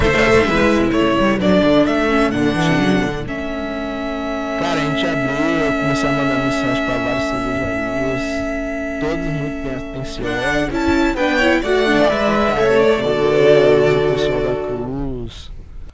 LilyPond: <<
  \new Staff \with { instrumentName = "violin" } { \time 4/4 \tempo 4 = 129 e''2 cis''4 d''4 | e''4 fis''2 e''4~ | e''1~ | e''1~ |
e''1~ | e''2 fis''4 a''4 | g''4 fis''4 e''4. d''8~ | d''1 | }
  \new Staff \with { instrumentName = "violin" } { \time 4/4 c''4 b'4 a'2~ | a'1~ | a'1~ | a'1~ |
a'1~ | a'1 | b'8 cis''8 d''2 cis''4 | a'1 | }
  \new Staff \with { instrumentName = "viola" } { \time 4/4 a'4 e'2 d'4~ | d'8 cis'8 d'2 cis'4~ | cis'1~ | cis'1~ |
cis'1~ | cis'2 d'4 e'4 | d'8 e'8 fis'8 d'8 b'4 a'4 | fis'1 | }
  \new Staff \with { instrumentName = "cello" } { \time 4/4 a4 gis4 a8 g8 fis8 d8 | a4 d8 e8 fis8 d8 a4~ | a1~ | a1~ |
a1~ | a2 d'4 cis'4 | b4 a4 gis4 a4 | d1 | }
>>